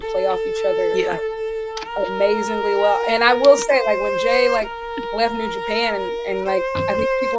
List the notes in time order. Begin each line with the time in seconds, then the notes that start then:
0.01 A4
1.85 A#4
3.69 C5
4.62 A#4
6.45 C5